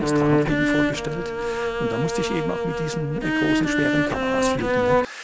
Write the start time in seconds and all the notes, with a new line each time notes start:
0.00 D3
0.48 D4
0.93 A#3
3.21 D#4
3.64 D4
4.13 C4
4.60 B3